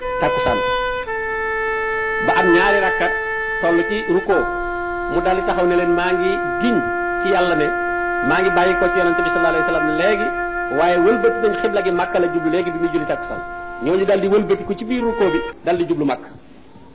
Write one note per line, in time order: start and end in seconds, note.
0.00 1.06 B4
1.06 4.28 A4
4.28 14.99 F4
14.99 15.52 A#4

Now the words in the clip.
tàkkusaan. Ba am ñaari rakka toll ci rukkoo mu daldi taxaw ne leen maa ngi giñ ci yàlla ne maa ngi bàyyi ko ci yonante bi sallallahu alayhi wasallam léegi waaye wëlbati nañ xibla gi màkka la jublu léegi bi muy julli tàkkusaan. Ñooñu daldi wëlbati ko ci biir ruko bi daldi jublu màkk